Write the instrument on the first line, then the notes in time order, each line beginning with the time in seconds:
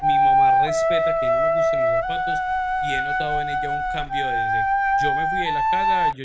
flute
0.00 G5
0.67 E5
2.01 F#5
4.08 G5
5.44 A5